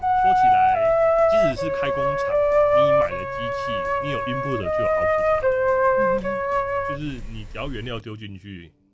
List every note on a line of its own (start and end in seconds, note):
0.00 0.74 F#5
0.74 1.52 E5
1.56 2.30 C#5
2.30 3.07 D5
3.10 4.63 C#5
4.63 5.40 D#5
5.42 6.19 C5
6.22 7.00 C#5